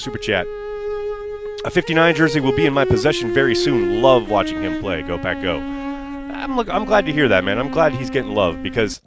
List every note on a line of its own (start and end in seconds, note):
0.02 1.82 G#4
1.82 2.40 A#4
2.40 2.70 G#4
2.74 3.04 F#4
3.04 4.25 F4
4.26 4.83 D#4
4.83 6.65 C#4
6.68 8.94 C4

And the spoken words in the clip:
super chat. A 59 jersey will be in my possession very soon. Love watching him play. Go Pack Go. I'm look, I'm glad to hear that, man. I'm glad he's getting love because,